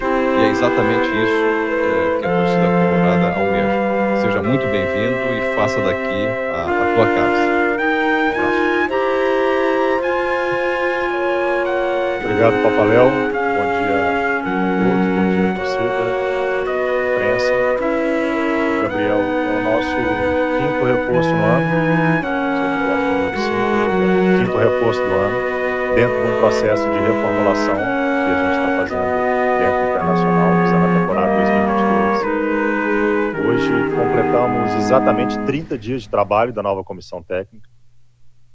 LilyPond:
<<
  \new Staff \with { instrumentName = "trumpet" } { \time 4/4 \tempo 4 = 54 c''2 f''2 | e''2 f''4 g''8 gis''8 | ais''4 gis''4. fis''4. | f''4 fis''2 dis''4 |
e''4 fis''2 gis''4 | fis''2 dis''2 | e''4 fis''4 dis''4 cis''4 | dis''8 cis''8 b'4 ais'8 gis'4. | }
  \new Staff \with { instrumentName = "horn" } { \time 4/4 g'4 a'8 b'8 c''4 b'4 | c''2 ais'2 | c''2 cis''4 gis'4~ | gis'4 ais'4 cis''4 b'4~ |
b'8 ais'8 b'2. | cis''8 b'8 ais'4 b'2~ | b'4 cis''4 fis'4 gis'4 | ais'4. gis'8 g'4 dis'4 | }
  \new Staff \with { instrumentName = "clarinet" } { \time 4/4 e'2 a'4 g'4~ | g'2 f'4 dis'8 f'8 | g'4 f'2 dis'4 | cis'2 fis'2 |
e'4 dis'2 e'8 dis'8 | cis'4 fis'2. | e'8 dis'8 cis'4 b2 | ais4 dis'4 cis'8 b4. | }
  \new Staff \with { instrumentName = "cello" } { \time 4/4 c'8 b8 a4 f4 g4 | c'2 d'4 dis'4 | e'4 f'4 ais4 c'4 | cis'4 fis4 ais4 b4 |
cis'4 b2 e4 | ais4 gis8 fis8 b4. a8 | gis4 ais4 b4 f4 | g4 gis4 dis4 gis,4 | }
>>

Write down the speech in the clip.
e é exatamente isso uh, que a torcida colorada almeja. Seja muito bem-vindo e faça daqui a, a tua casa. Um abraço. Obrigado, Papaléu. Bom dia a todos, bom dia à torcida, à imprensa. O Gabriel é o nosso quinto reforço no ano. Você que gosta do número 5 aí, Gabriel. Quinto reforço do ano, dentro de um processo de reformulação que a gente está fazendo dentro do Internacional, visando a temporada 2022. Hoje completamos exatamente 30 dias de trabalho da nova comissão técnica.